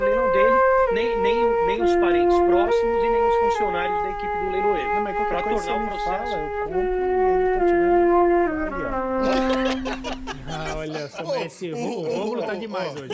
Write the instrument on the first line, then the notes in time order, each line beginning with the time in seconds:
flute
0.00 C5
0.86 A#4
1.77 F4
2.67 A#4
3.54 G#4
6.69 F#4
7.59 F4
8.46 D#4
8.70 C#4
8.91 C4